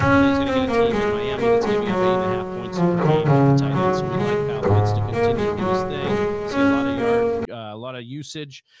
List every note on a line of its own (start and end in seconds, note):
0.00 0.46 C#4
0.46 0.67 C4
0.67 0.91 A#3
0.92 1.38 G#3
1.38 1.62 A#3
1.65 1.87 G#3
1.87 2.76 F#3
2.76 3.00 F3
3.04 3.27 D#3
3.27 3.73 C#3
3.73 4.18 F#3
4.18 4.64 G#3
4.66 5.12 G#2
5.12 5.36 A#3
5.36 5.59 G#3
5.59 6.05 F#3
6.08 6.51 G#3
6.51 6.97 C#4
6.97 7.44 A#3